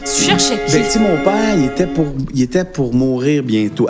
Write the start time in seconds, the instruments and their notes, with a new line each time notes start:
0.00 cello C#4, viola C#4, violin G#4 F5